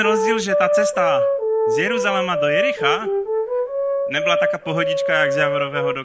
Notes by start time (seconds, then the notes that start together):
0.01 A4
0.47 D5
0.93 C#5
1.38 A4
1.85 B4
2.06 C5
2.32 D5
2.77 A4
3.02 G4
3.25 A4
3.47 B4
3.66 C#5
4.13 D5
4.62 C#5
5.72 B4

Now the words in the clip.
rozdíl, že ta cesta z Jeruzaléma do Jericha nebyla taká pohodička, jak z Javorového do